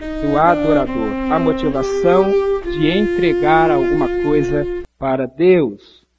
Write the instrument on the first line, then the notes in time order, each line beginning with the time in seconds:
viola
0.00 D#4
0.45 D4
0.85 C4
1.74 G4
2.64 F4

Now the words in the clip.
do adorador, a motivação de entregar alguma coisa para Deus.